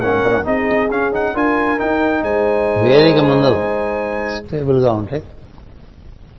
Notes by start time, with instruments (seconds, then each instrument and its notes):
0.00 tuba A#3, trombone C#4, horn A#4, trumpet F#5
0.43 tuba C4, trombone D#4, horn G#4, trumpet D#5
0.90 tuba C#4, trombone C#4, trumpet F5
1.12 trombone D#4, trumpet F#5
1.33 tuba D4, trombone F4, horn A#4, trumpet G#5
1.78 trombone D#4, tuba D#4, trumpet G5
2.21 tuba G#3, horn C5, trumpet G#5